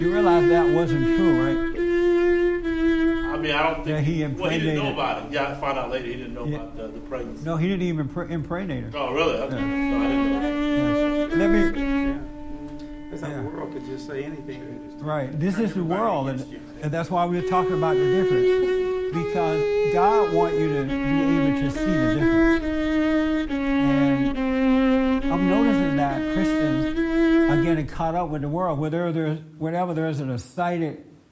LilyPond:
\new Staff \with { instrumentName = "viola" } { \time 4/4 \tempo 4 = 69 f'4 e'4 f'4 e'4 | d'1~ | d'2. cis'4 | d'4 e'8 cis'8 d'2~ |
d'1 | fis'2 gis'2 | cis'4 dis'8 e'8 dis'4 cis'4 | c'4 cis'4 dis'4 e'4 | }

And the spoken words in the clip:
You realize that wasn't true, right? I mean, I don't think Yeah, he Well, he didn't know impregnated- about it. Yeah, I found out later he didn't know Yeah. about the, the pregnancy. No, he didn't even impre- impregnate her. Oh, really? Okay. Yeah. No, I didn't know that. Yeah. Let me, Yeah. Mm-hmm. That's how Yeah. the world could just say anything. right. This is the world, and, and that's why we're talking about the difference. Because God wants you to be able to see the difference. And I'm noticing that Christians are getting caught up with the world. Whether there's, whenever there's an excited